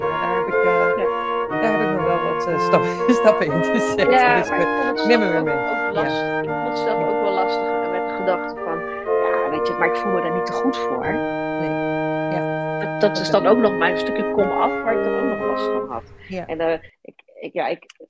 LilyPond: <<
  \new Staff \with { instrumentName = "trumpet" } { \time 4/4 \tempo 4 = 121 cis''4 f''4 cis''4 dis''4 | cis''4 c''4 cis''4 dis''4 | f''8 fis''8 gis''4 fis''4 f''4 | g''4 f''2.~ |
f''4~ f''16 d''4 dis''4 d''8.~ | d''2~ d''16 g''4.~ g''16~ | g''2. dis''4~ | dis''4 f''4 dis''2 | }
  \new Staff \with { instrumentName = "horn" } { \time 4/4 ais'4 c''4 ais'2~ | ais'4 a'4 ais'4 gis'4~ | gis'4 ais'2.~ | ais'1~ |
ais'2~ ais'16 c''4 ais'8.~ | ais'1~ | ais'2. gis'4~ | gis'2 ais'4 gis'4 | }
  \new Staff \with { instrumentName = "trombone" } { \time 4/4 f'2. fis'4 | f'2. dis'4 | cis'8 dis'8 f'4 dis'4 d'4 | dis'4 d'2.~ |
d'4~ d'16 g'4 f'4.~ f'16~ | f'2~ f'16 dis'4.~ dis'16~ | dis'1~ | dis'4 cis'2 c'4 | }
  \new Staff \with { instrumentName = "tuba" } { \time 4/4 ais4 a4 ais4 dis4 | ais4 f4 ais4 c'4 | cis'4 d'4 dis'4 ais4 | dis4 ais2.~ |
ais2~ ais16 a4 ais8.~ | ais2~ ais16 dis4.~ dis16~ | dis2. c'4~ | c'4 cis'4 g4 gis4 | }
>>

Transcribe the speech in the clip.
Maar daar heb ik, uh, daar heb ik nog wel wat uh, stappen, stappen in te zetten. Ja, dus maar ik vond het zelf ook, mee. ook lastig. Ik vond het zelf ook wel lastig en met de gedachte van, ja, weet je, maar ik voel me daar niet te goed voor. Nee, ja. Dat, dat is dan ook nog mijn stukje kom af, waar ik dan ook nog last van had. Ja. En uh, ik, ik, ja, ik,